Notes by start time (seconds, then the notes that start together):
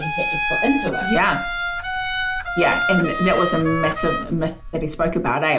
0.00 G#5
0.92 F#5
1.22 F5
1.82 F#5
2.45 F5
3.03 D#5
3.64 C#5
3.95 D#5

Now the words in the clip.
he had to put into it. Yeah. Yeah. And that was a massive myth that he spoke about, eh?